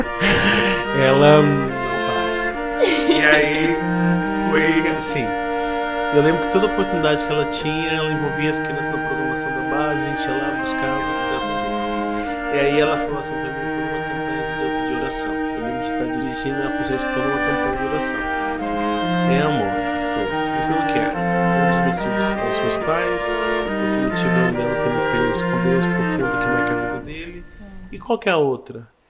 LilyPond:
<<
  \new Staff \with { instrumentName = "flute" } { \time 4/4 \tempo 4 = 71 d''4 dis''4 f''2 | g''2 f''2~ | f''4 g''2.~ | g''4. f''2 g''8~ |
g''2~ g''8 f''8 g''4~ | g''2 f''2 | g''4 f''4 dis''4 d''4 | dis''4 d''8 c''4. ais'4 | }
  \new Staff \with { instrumentName = "oboe" } { \time 4/4 ais'2 c''4 ais'4~ | ais'1~ | ais'1~ | ais'8 c''2 ais'4.~ |
ais'1 | d''4 g'4 c''4 ais'4~ | ais'4 a'4 ais'8 c''8 ais'4~ | ais'8 a'8 ais'4. a'8 f'4 | }
  \new Staff \with { instrumentName = "cello" } { \time 4/4 f'4 g'4 f'4 d'4 | dis'2 d'2~ | d'4 dis'2.~ | dis'2~ dis'8 d'4 dis'8~ |
dis'1 | d'4 dis'2 d'4 | dis'8 d'8 c'4 g'4 f'4 | dis'8 f'8 g'4 f'8. dis'16 d'4 | }
  \new Staff \with { instrumentName = "cello" } { \time 4/4 ais4 g4 a4 ais4 | dis8 f8 g8 dis8 ais2~ | ais4 dis2~ dis8 dis'8 | d'8 c'8 ais8 gis4 ais4 dis8~ |
dis4. dis'2 d'8 | c'8 b8 c'8 ais8 gis8 f8 ais4 | dis4 f4 g8 a8 ais8 a8 | g8 f8 dis4 f4 ais,4 | }
>>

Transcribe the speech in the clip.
Ela não para. E aí foi assim. Eu lembro que toda oportunidade que ela tinha, ela envolvia as crianças na programação da base, a gente ia lá, buscava e dava um jeito. E aí ela falou assim para mim, eu estou numa campanha de, de oração. Eu lembro de estar dirigindo, ela falou assim, eu estou numa campanha de oração. Uau. É, amor, tô. E pelo que é? Um dos motivos é os meus pais, outro motivo é o Leandro ter uma experiência com Deus profunda que marca a vida dele. Hum. E qual que é a outra?